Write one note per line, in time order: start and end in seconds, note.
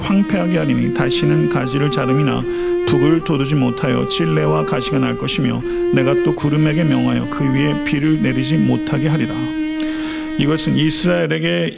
0.02 0.81 D#4
0.81 1.61 F4
1.61 2.41 G4
2.41 3.20 F4
3.20 5.60 G4
5.61 6.38 F4
6.38 7.18 D#4
7.21 8.01 D4
8.01 11.21 D#4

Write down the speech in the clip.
황폐하게 하리니 다시는 가지를 자름이나 북을 돋우지 못하여 찔레와 가시가 날 것이며 내가 또 구름에게 명하여 그 위에 비를 내리지 못하게 하리라. 이것은 이스라엘에게